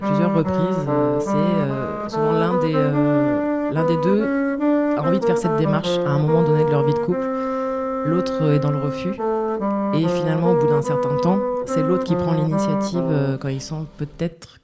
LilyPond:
\new Staff \with { instrumentName = "bassoon" } { \time 4/4 \tempo 4 = 144 g4 fis4 d4 g4 | gis4 a4 b8 c'8 d'4~ | d'4 b4 cis'4 d'4 | c'8 ais8 a8 g8 f4 ais4~ |
ais4 c'2.~ | c'2 a4 g4 | f4 ais4 b2 | c'4 f4 g4 c4 | }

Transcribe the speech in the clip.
plusieurs reprises, euh, c'est euh, souvent l'un des, l'un des deux a envie de faire cette démarche à un moment donné de leur vie de couple, l'autre est dans le refus. Et finalement, au bout d'un certain temps, c'est l'autre qui prend l'initiative quand il sent peut-être